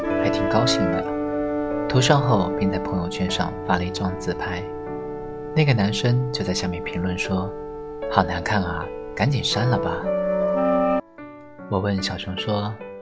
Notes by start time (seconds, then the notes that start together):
0.00 D4 E4 A4 E5
0.50 C#4
1.00 D4 F#5
3.03 D3
9.49 E3
10.01 F#3 D5
10.53 C4